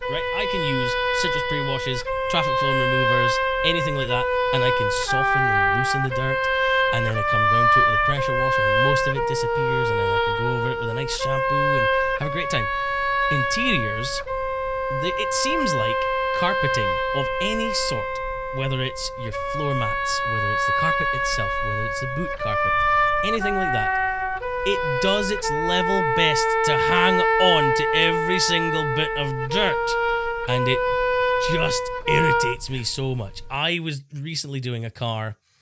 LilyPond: \new Staff \with { instrumentName = "oboe" } { \time 4/4 \tempo 4 = 59 b'2 c''2 | b'4 g'4 c''4 d''4 | c''4 ais'2 c''4 | cis''2 c''2~ |
c''2. cis''4~ | cis''2 d''4 fis'4 | b'4 a'2.~ | a'4 ais'4 b'4. ais'8 | }